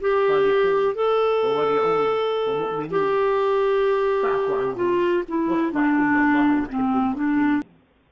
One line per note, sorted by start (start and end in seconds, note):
0.00 0.95 G4
0.95 2.85 A4
2.90 4.75 G4
4.75 5.23 F4
5.28 5.71 E4
5.71 6.67 D4
6.69 7.14 C4
7.14 7.62 D4